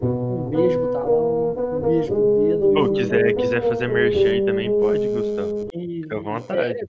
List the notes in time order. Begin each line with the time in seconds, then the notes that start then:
0.01 B2
0.53 B3
1.05 A#3
1.56 B3
1.82 A#3
2.09 G#3
2.59 G3
3.08 G#3
3.36 B3
3.60 A#3
3.87 G#3
4.14 G3
4.63 G#3